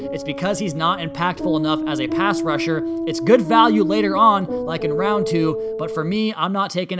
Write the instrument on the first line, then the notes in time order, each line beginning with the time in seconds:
tuba
0.00 C#4
1.39 D#4
2.08 E4
3.43 D#4
4.11 C#4
4.48 B3
4.79 A3